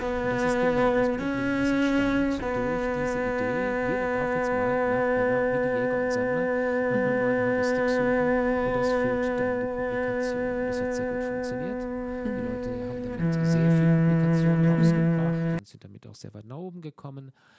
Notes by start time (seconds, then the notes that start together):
0.00 B3
1.18 C#4
2.41 B3
13.18 E3